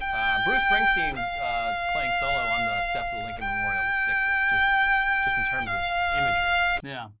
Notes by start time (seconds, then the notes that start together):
0.00 G5
1.15 F5
3.40 G5
5.66 F5